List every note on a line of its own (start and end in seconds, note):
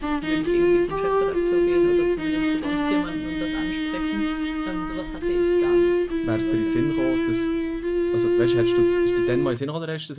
0.02 0.22 D4
0.22 0.44 D#4
0.45 0.88 F4
0.89 1.33 G4
1.33 2.17 F4
2.17 2.60 D#4
2.63 3.06 D4
3.06 5.21 D#4
5.21 6.08 F4
6.09 7.82 E4
7.82 9.56 F4